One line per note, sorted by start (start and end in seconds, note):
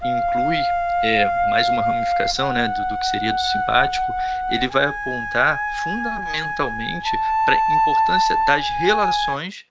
0.00 2.34 F5
2.34 4.68 F#5
4.69 7.02 G#5
7.02 8.56 A5
8.56 9.34 G#5